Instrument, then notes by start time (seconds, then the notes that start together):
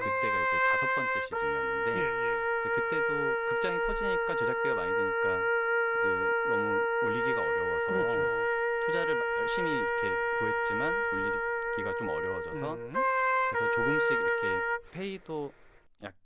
trumpet
0.00 C5
1.32 A#4
12.94 C5
13.53 A#4